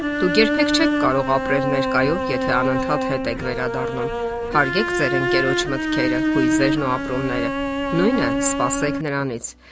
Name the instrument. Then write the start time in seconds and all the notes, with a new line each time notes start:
cello
0.00 D4
1.11 C4
3.40 A#3
4.52 F4
5.65 D#4
6.77 C#4